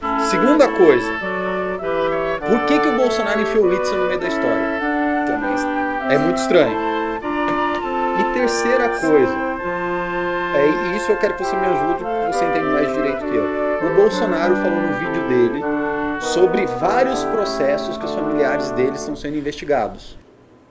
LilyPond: <<
  \new Staff \with { instrumentName = "flute" } { \time 4/4 \tempo 4 = 100 a'8 b'8 cis''4 d''4 e''4 | fis''4 e''4 d''4 e''4 | fis''4 g''4 e''4 a''4 | ais''4 a''4 g''2 |
a''2. g''4 | f''4 e''4 d''4 c''4 | b'4 a'2 b'4 | g'2 fis'2 | }
  \new Staff \with { instrumentName = "oboe" } { \time 4/4 e'4 a'2 b'8 cis''8 | d''4 cis''4 b'4 a'4~ | a'4 g'2 c''4 | d''4 a'4 d''4 c''4~ |
c''1~ | c''8 d''4 c''16 b'16 a'2 | g'2 fis'2 | e'2 d'2 | }
  \new Staff \with { instrumentName = "clarinet" } { \time 4/4 cis'8 d'8 e'4 fis'4 g'4 | a'4. g'8 fis'4 e'4 | d'2 c'4 e'4 | f'2. e'4 |
f'2. g'4 | a'8 g'4. fis'4 g'8 d'8~ | d'4 e'4 d'4 b4~ | b4 a2. | }
  \new Staff \with { instrumentName = "bassoon" } { \time 4/4 a2 fis4 e4 | d4 a4 b4 cis'4 | d'4 b4 c'4 a4 | d'4 c'4 ais4 c'4 |
f2 f'4 e'4 | a8 b8 c'4 d'4 e8 fis8 | g4 c4 d4 dis4 | e8 d8 cis4 d2 | }
>>